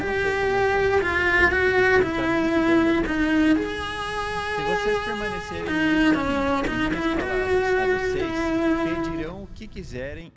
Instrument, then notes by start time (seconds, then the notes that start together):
cello
0.00 G4
1.01 F4
1.51 F#4
2.02 E4
3.06 D#4
3.55 G#4
5.67 D#4
6.14 C#4
6.67 D#4
6.93 E4
7.20 F#4
8.20 E4